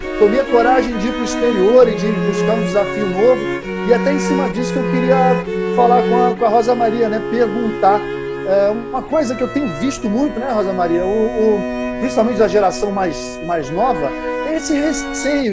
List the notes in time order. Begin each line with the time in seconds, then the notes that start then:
0.00 A#3 D#4 F#4 C#5
0.44 C#4 E4
0.90 B3 D#4 D#5
1.80 F3 G#3 G#4 C#5
2.70 C#3 C#4 F#4
3.16 F4
3.62 F#3 F#4 A#4
4.53 F3 G#4 B4
5.45 F#3 F#4 A4
6.35 C#3 F4 G#4
9.08 A#2 F#4 E5
9.96 B2 B3 D#5
13.62 B3 D#4 B4
14.52 A#3 C#4 F#5